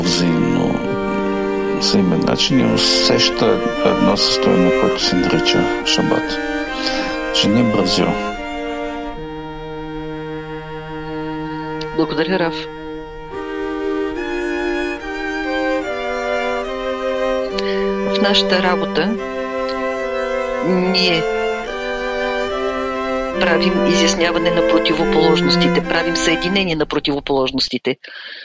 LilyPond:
<<
  \new Staff \with { instrumentName = "violin" } { \time 4/4 \tempo 4 = 72 ais'2. c''4 | d''4 dis''4 f''4 g''4~ | g''4 f''2 g''4~ | g''1~ |
g''4 gis''4 g''4 f''4 | dis''4 d''2 e''4~ | e''4 f''4 g''4 e''4 | d''4 c''4 f''4 g''4 | }
  \new Staff \with { instrumentName = "violin" } { \time 4/4 f'4 g'2 f'4~ | f'8 ais'8 c''4 ais'2 | c''2 ais'2~ | ais'1~ |
ais'2~ ais'8 c''8 d''4 | c''4 b'2 c''4~ | c''2 d''4. c''8~ | c''8 b'8 c''4 a'8 b'8 c''4 | }
  \new Staff \with { instrumentName = "viola" } { \time 4/4 d'2. c'4 | ais8 d'8 g'4 f'4 dis'4~ | dis'2 d'4 dis'4~ | dis'1 |
g'4 f'4 g'2~ | g'1~ | g'4 a'4 g'2 | f'4 e'4 f'4 e'4 | }
  \new Staff \with { instrumentName = "cello" } { \time 4/4 ais4 g2 a4 | ais4 c'4 d'4 dis'8 d'8 | c'8 ais8 gis4 ais4 dis4~ | dis1 |
dis'4 d'4 dis'4 b4 | c'4 g2 c'4 | b4 a4 b4 c'4 | g4 a4 g16 f8. c'4 | }
>>